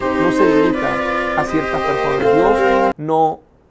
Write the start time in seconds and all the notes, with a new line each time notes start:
0.00 C4 D#4 G4 C5
0.38 A4
0.71 F4 B4 D5
1.46 G4 C5 D#5
1.83 A#3
2.20 A3 C4 F5
2.55 G3 A#4